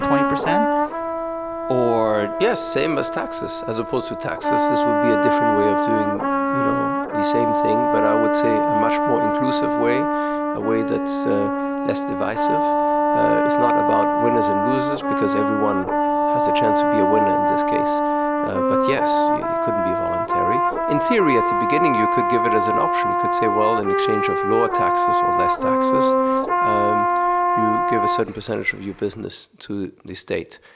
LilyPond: \new Staff \with { instrumentName = "trombone" } { \time 4/4 \tempo 4 = 68 cis'8 d'8 e'2.~ | e'4 d'2 cis'4 | d'1 | cis'2 d'2~ |
d'4 cis'4 d'2~ | d'4 c'8 d'8 e'4 f'8 e'8 | f'2. g'4 | f'4 c'4 f'2 | }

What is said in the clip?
20%? Or Yes, same as taxes. As opposed to taxes, this would be a different way of doing, you know, the same thing. But I would say a much more inclusive way, a way that's uh, less divisive. Uh, it's not about winners and losers because everyone has a chance to be a winner in this case. Uh, but yes, it couldn't be voluntary. In theory, at the beginning, you could give it as an option. You could say, well, in exchange of lower taxes or less taxes, um, you give a certain percentage of your business to the state.